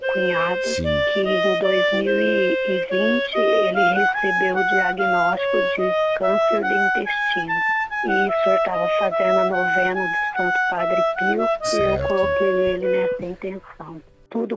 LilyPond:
\new Staff \with { instrumentName = "clarinet" } { \time 4/4 \tempo 4 = 145 c''2 d''4 dis''4 | d''4 c''2 cis''4 | dis''4 f''8 fis''8 gis''4 fis''4 | f''4 cis''4 dis''4 e''4 |
fis''4 gis''4 a''4 gis''8 fis''8 | e''4 dis''4 e''4 fis''4 | gis''4 fis''4 e''4 fis''8 e''8 | dis''4 cis''2 b'4 | }